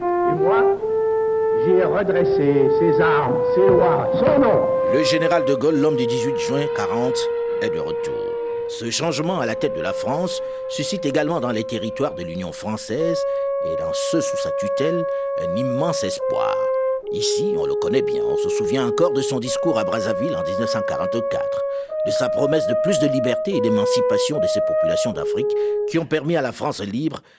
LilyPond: \new Staff \with { instrumentName = "horn" } { \time 4/4 \tempo 4 = 74 f'8 g'8 a'4. g'8 a'4 | b'4 c''2 ais'4~ | ais'2. c''4~ | c''1 |
cis''1 | c''4 gis'2. | cis''2. dis''4~ | dis''4 b'4 dis''4 gis'4 | }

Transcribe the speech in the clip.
Et moi, j'ai redressé ses armes, ses lois, son nom. Le général de Gaulle, l'homme du 18 juin 40, est de retour. Ce changement à la tête de la France suscite également dans les territoires de l'Union française et dans ceux sous sa tutelle un immense espoir. Ici, on le connaît bien, on se souvient encore de son discours à Brazzaville en 1944, de sa promesse de plus de liberté et d'émancipation de ces populations d'Afrique qui ont permis à la France libre